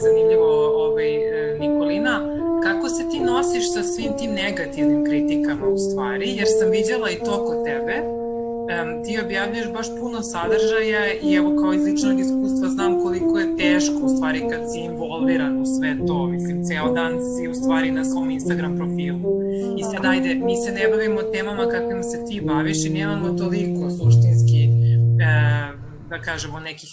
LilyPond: \new Staff \with { instrumentName = "tuba" } { \time 4/4 \tempo 4 = 75 a2 d'4 e'4 | f'4 cis'4 d'4 g4 | a4 ais2.~ | ais4 a4 d'4 c'4 |
f'8 e'8 d'8 c'8 ais4 c'4 | f4 b4 c'4 f4 | g4 c'8 ais8 a4 ais4 | dis4 f4 ais,2 | }